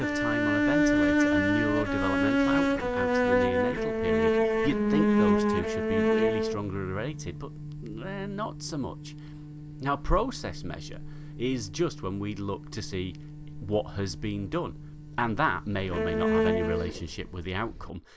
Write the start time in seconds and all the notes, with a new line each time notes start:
0.00 D4
1.85 C#4
2.80 B3
3.75 A3
4.69 G#3
5.62 A3
6.54 D3
15.94 A3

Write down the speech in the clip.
of time on a ventilator and neurodevelopmental outcome out of the neonatal period. You'd think those two should be really strongly related, but they're not so much. Now, process measure is just when we look to see what has been done. And that may or may not have any relationship with the outcome,